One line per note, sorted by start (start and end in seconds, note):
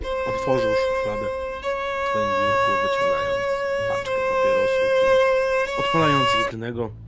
0.03 1.62 C5
1.62 4.04 C#5
4.04 5.66 C5
5.66 6.48 C#5